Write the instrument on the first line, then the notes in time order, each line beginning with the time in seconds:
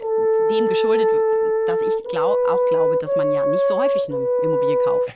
horn
0.00 A4
2.04 B4
3.04 C#5
4.09 B4